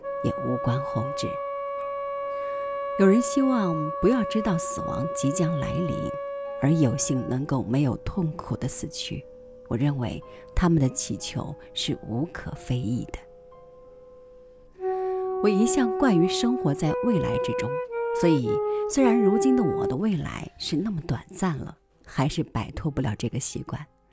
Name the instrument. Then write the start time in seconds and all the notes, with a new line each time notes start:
saxophone
0.00 C#5
7.36 B4
14.75 F#4
16.84 B4
17.88 A#4
18.40 G#4
18.96 G4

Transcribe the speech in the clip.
也无关宏旨。有人希望不要知道死亡即将来临。而有幸能够没有痛苦的死去，我认为他们的祈求是无可非议的。我一向惯于生活在未来之中，所以虽然如今的我的未来是那么短暂了，还是摆脱不了这个习惯。